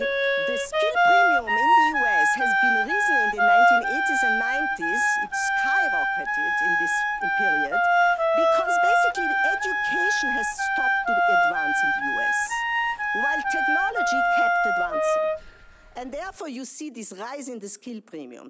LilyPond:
\new Staff \with { instrumentName = "clarinet" } { \time 4/4 \tempo 4 = 125 cis''4. dis''8 f''4 ais''4 | gis''4 g''4 gis''4 f''4 | g''2 gis''4 g''4~ | g''4 gis''2 g''4 |
f''4 e''4 f''4 g''4 | gis''2 g''4 f''4 | g''4 gis''4 ais''4 gis''4 | g''4 f''2 dis''4 | }